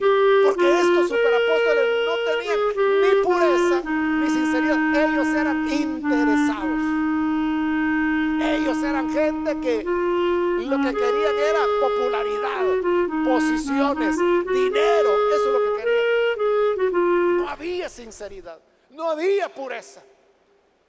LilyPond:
\new Staff \with { instrumentName = "clarinet" } { \time 4/4 \tempo 4 = 110 g'4 f'4 ais'2~ | ais'8 gis'8 g'4 f'4 dis'4~ | dis'2. d'4 | dis'1~ |
dis'2 f'4. cis'8 | gis'2. fis'8 f'8 | dis'4 cis'8 dis'8 f'8 fis'8 gis'4~ | gis'4 ais'4 gis'8. fis'16 f'4 | }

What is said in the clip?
Porque estos superapóstoles no tenían ni pureza ni sinceridad. Ellos eran interesados. Ellos eran gente que lo que querían era popularidad, posiciones, dinero, eso es lo que querían. No había sinceridad, no había pureza.